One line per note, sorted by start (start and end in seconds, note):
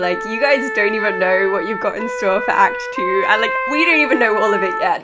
0.00 1.97 A4
1.97 2.94 B4
2.94 3.91 C5
3.91 4.90 A4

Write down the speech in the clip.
like you guys don't even know what you've got in store for Act Two, and like we don't even know all of it yet.